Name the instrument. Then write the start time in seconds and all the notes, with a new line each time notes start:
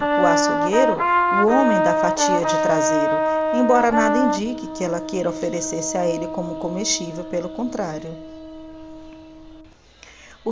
trombone
0.00 D4
0.72 D#4
0.98 F4
1.48 D#4
2.17 D4
2.43 D#4
3.91 D4
4.39 D#4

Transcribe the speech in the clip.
o açougueiro, o homem da fatia de traseiro, embora nada indique que ela queira oferecer-se a ele como comestível, pelo contrário. O